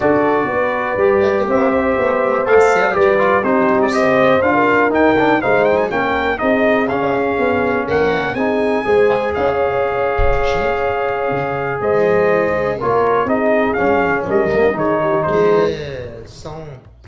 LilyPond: <<
  \new Staff \with { instrumentName = "trumpet" } { \time 4/4 \tempo 4 = 122 d''2. e''4~ | e''4 f''4 d''4 c''8. d''16 | dis''4 f''4 g''4 f''8 g''16 gis''16 | g''4 dis''4 f''2 |
fis''4 gis''2 f''4~ | f''1 | dis''2 cis''4 dis''4 | f''4 dis''4 cis''4 c''4 | }
  \new Staff \with { instrumentName = "horn" } { \time 4/4 a'4 b'2 c''4~ | c''2 b'4 g'4 | c''4~ c''16 ais'4.~ ais'16 c''4 | ais'4 gis'2. |
ais'4 gis'4 c''4 cis''4~ | cis''1 | c''2 ais'4 gis'4~ | gis'4 ais'4 gis'8 g'8 gis'4 | }
  \new Staff \with { instrumentName = "trombone" } { \time 4/4 fis'2 g'2~ | g'4 a'4 g'8 f'8 dis'4 | g'4 f'4 dis'8 d'8 dis'4 | cis'4 dis'4 cis'2~ |
cis'4 dis'4 gis'2~ | gis'1~ | gis'2 f'4 dis'4 | cis'4. ais8 dis'2 | }
  \new Staff \with { instrumentName = "tuba" } { \time 4/4 d'4 b4 g4 c'4 | b4 a4 g4 c'4~ | c'4 d'4 dis'4 gis4 | ais4 c'4 cis'4 b4 |
ais4 c'4 gis4 cis'4~ | cis'2. cis4 | gis2 ais4 c'4 | cis'4 g4 dis4 gis4 | }
>>